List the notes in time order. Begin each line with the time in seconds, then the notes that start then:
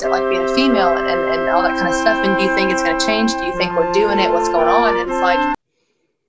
0.00 C4 G4 C5 E5
1.51 E4 G5
3.53 F3 F4 A5
4.07 A3
4.54 A#3 D5 G5
4.79 A5
4.91 A#5
5.05 C4 C5 A5
5.31 D4